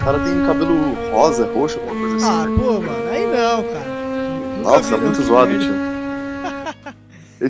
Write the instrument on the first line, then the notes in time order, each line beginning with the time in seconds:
double bass
0.00 C#4
0.93 A#3
1.89 A3
2.87 A#3
3.79 C4
4.76 C#4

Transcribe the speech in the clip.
cara tem cabelo rosa, roxo, alguma coisa assim. Ah, velho. pô, mano. Aí não, cara. Nunca Nossa, vi, muito zoado, merda. tio. É,